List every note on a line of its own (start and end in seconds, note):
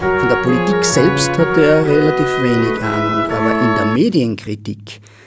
0.00 0.44 F#3
0.00 0.45 F#4
0.00 0.47 A#4
0.00 1.86 C#5
0.44 0.91 F3
0.44 0.92 G#4
0.44 0.71 G#4
0.71 0.95 A#4
0.92 1.38 C#3
0.92 1.16 F#4
0.92 1.37 B4
1.16 1.39 F4
1.37 1.85 F#3
1.37 2.82 F#4
1.37 1.84 A#4
1.86 2.58 B3
1.86 3.28 B4
1.86 2.80 D#5
2.60 2.82 A3
2.82 3.29 G#3
2.82 3.96 E4
2.82 3.28 E5
3.28 3.96 A3
3.28 3.96 A4
3.28 3.96 C#5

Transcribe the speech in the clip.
von der Politik selbst hatte er relativ wenig Ahnung, aber in der Medienkritik